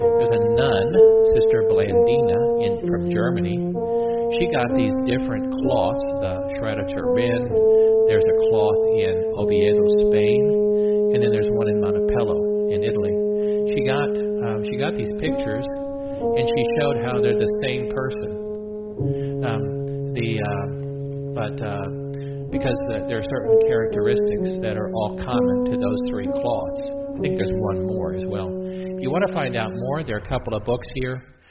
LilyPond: \new Staff \with { instrumentName = "tuba" } { \time 4/4 \tempo 4 = 64 ais4 a4 ais4 f4 | ais4 c'4 cis'4. b8 | a2 gis2~ | gis1~ |
gis16 cis'4 ais4 gis4.~ gis16~ | gis16 cis2.~ cis8. | cis'4 a8 gis8 fis4 b4 | cis'4 fis2. | }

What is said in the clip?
There's a nun, Sister Blandina, in from Germany. She got these different cloths, the Shroud of Turin, there's a cloth in Oviedo, Spain, and then there's one in Manoppello in Italy. She got um, she got these pictures, and she showed how they're the same person. Um, the uh, but uh, because the, there are certain characteristics that are all common to those three cloths. I think there's one more as well. If you want to find out more, there are a couple of books here.